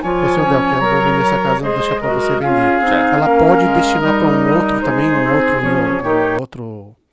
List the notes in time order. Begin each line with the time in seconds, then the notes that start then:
0.00 F3 F4 C#5 G#5
0.39 C#4
0.79 F#3 A#4 A#5
1.60 G#3 G#4 C5 D#5
2.01 F#4 A#4
2.40 C#4 F4 G#4 F5
2.80 C4 D#4
3.21 A#3 C#4 A#4
3.63 G#3
4.00 G3 D#4 D#5
4.81 G#3 G#4 C5
5.23 C4
5.61 F3 C#4 C#5
6.03 D#3 D#4 G4